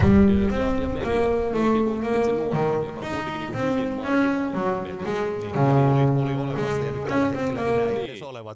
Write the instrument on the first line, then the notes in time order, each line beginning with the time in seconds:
double bass
0.00 G3
0.50 C4
1.03 A#3
1.53 A3
2.02 A#3
2.52 D#3
3.02 D#4
3.53 C4
4.03 C#4
4.53 F#3
5.05 G#3
5.55 C#3
6.56 G#3
7.08 C#4
7.34 C4
7.56 A#3